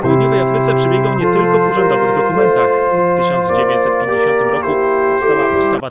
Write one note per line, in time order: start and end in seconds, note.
0.00 1.18 C3
0.00 1.20 E4
0.00 1.15 G4
0.00 3.48 C5
1.18 1.74 F3
1.18 4.06 F4
1.18 1.73 A4
1.73 2.31 G3
1.73 2.31 A#4
2.33 2.90 A3
2.33 4.08 C5
2.90 3.48 F3
3.48 5.20 A#3
3.48 4.62 D5
4.06 4.63 G4
4.06 4.65 A#4
4.62 5.20 E4
4.62 5.23 G4
4.62 5.77 C5
5.20 5.49 A3
5.20 5.80 E4
5.20 5.78 G4
5.51 5.80 G3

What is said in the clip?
południowej Afryce przebiegał nie tylko w urzędowych dokumentach. W 1950 roku powstała ustawa